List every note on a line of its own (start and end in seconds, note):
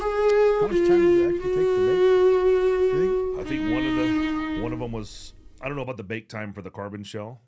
0.00 0.69 G#4
0.70 1.39 F4
1.39 3.44 F#4
3.44 4.82 D#4